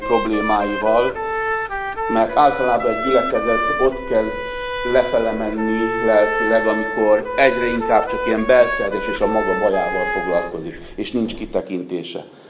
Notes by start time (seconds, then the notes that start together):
0.00 C5
0.32 D5
0.59 C5
0.84 B4
1.14 A4
1.69 G4
1.95 A4
2.28 B4
2.79 E5
3.33 D5
3.90 B4
5.56 A4
7.24 B4
7.79 A4
8.06 B4
8.36 C#5
8.90 B4
9.20 A4
9.71 G#4